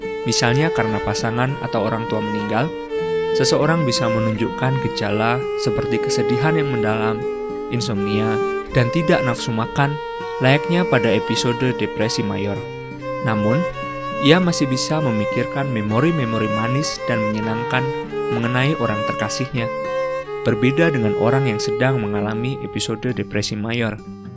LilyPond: \new Staff \with { instrumentName = "violin" } { \time 4/4 \tempo 4 = 83 a'2 ais'2 | a'4 c''4 ais'4 gis'4~ | gis'2. g'4 | c''4 ais'2.~ |
ais'2 c''4 cis''4 | c''2 cis''4. c''8 | ais'4 gis'8 cis''4. c''4 | gis'1 | }